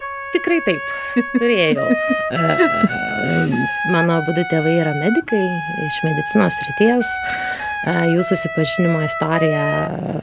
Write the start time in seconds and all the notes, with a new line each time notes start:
0.00 C#5
1.75 D#5
2.34 E5
2.88 F#5
3.50 G#5
4.09 F#5
5.26 G#5
6.99 F#5
7.58 G#5
7.86 F#5
8.17 E5
9.31 D#5